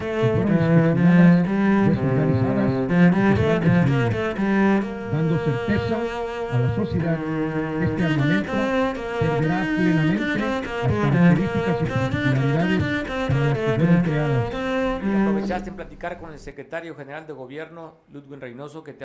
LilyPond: \new Staff \with { instrumentName = "cello" } { \time 4/4 \tempo 4 = 124 a4 e4 f4 g4 | c2 f8 g8 a8 f8 | ais8 a8 g4 ais2~ | ais2~ ais8 dis4.~ |
dis8 dis'8 d'8 c'4 ais4 dis'8~ | dis'4 d'8 c'8 ais8 gis8 f8 ais8~ | ais8 c'8 d'8 ais8 dis'8 d'8 c'8 ais8 | a8 f8 ais4 c'4 g4 | }